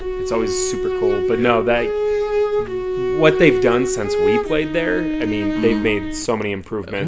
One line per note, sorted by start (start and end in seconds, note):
0.00 1.76 F#4
1.76 2.65 G#4
2.67 4.01 F#4
4.02 4.45 G#4
4.45 6.24 D#4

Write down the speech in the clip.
It's always super cool. But no, that what they've done since we played there, I mean, they've made so many improvements.